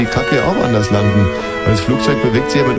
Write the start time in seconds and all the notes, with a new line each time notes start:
0.00 A#3 F#4 C#5 F#5
0.50 B3 B4 D#5
0.97 A3
1.40 G#3 E4 E5
1.84 A3 A4 C#5
2.32 B3 D4 B4
2.58 G#4